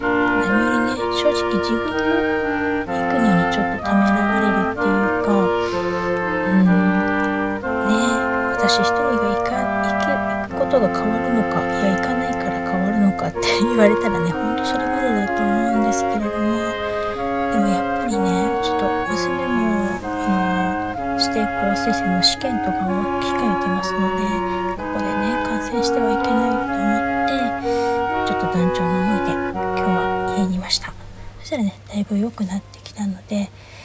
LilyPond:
<<
  \new Staff \with { instrumentName = "flute" } { \time 4/4 \tempo 4 = 63 ais'8 c''8 d''4 g''4 f''4 | dis''4 d''4 c''4 ais'4 | c''4 d''4 e''4 f''4~ | f''2 cis''4 fis''4 |
f''4 dis''4 f''4 fis''4 | gis''4 fis''4 f''4. fis''8 | gis''4 ais''4 gis''4 fis''4 | f''4 fis''4 gis''4 fis''4 | }
  \new Staff \with { instrumentName = "oboe" } { \time 4/4 f'4 ais'2 a'4 | g'4 f'8 ais'8 a'4 g'4 | f'2 g'4 a'4~ | a'2 ais'4. gis'8~ |
gis'8 ais'8 c''4 cis''8 c''8 cis''4~ | cis''4 c''4 gis'2 | cis''2 b'4 ais'4 | gis'4 ais'4 b'4 ais'4 | }
  \new Staff \with { instrumentName = "clarinet" } { \time 4/4 d'8 dis'8 f'4 dis'8 d'8 c'4 | ais8 c'8 d'16 dis'16 f'4 dis'8 d'4 | c'4 ais2 c'4~ | c'2 f'4 dis'4 |
f'8 fis'8 gis'2 cis'8 dis'8 | f'4 dis'4 cis'4. dis'8 | f'4 fis'8 f'8 dis'4 cis'4~ | cis'4. fis'4 f'8 fis'4 | }
  \new Staff \with { instrumentName = "bassoon" } { \time 4/4 ais,4 ais4 dis4 f4 | g8 a8 ais4 f4 g4 | a4 ais4 g4 f4~ | f2 ais4 c'4 |
cis'4 gis4 cis'4 ais4 | f8 fis8 gis4 cis2 | cis'4 fis4 gis4 ais8 b8 | cis'4 ais8 dis'8 b8 cis'8 fis4 | }
>>